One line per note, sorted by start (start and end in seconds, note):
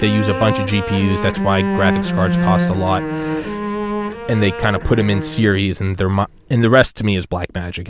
0.00 0.68 C4
0.68 0.99 A#3
0.99 1.34 G#3
1.36 2.04 G3
2.04 2.73 F3
2.74 3.43 D#3
3.44 4.12 G#3
4.12 4.81 A#3
4.81 5.50 D#3